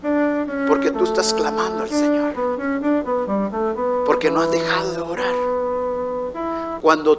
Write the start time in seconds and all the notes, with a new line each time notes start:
0.03 D4
0.46 C#4
0.93 A3
1.90 D4
2.34 B3
2.57 C#4
2.81 D4
3.04 B3
3.26 G3
3.51 A3
3.74 B3
4.21 E3
5.14 B3
6.33 E4